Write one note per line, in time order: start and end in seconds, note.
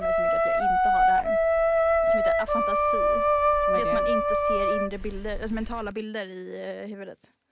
0.00 0.60 E5
0.60 1.21 F#5
1.23 2.46 E5
2.47 4.91 D5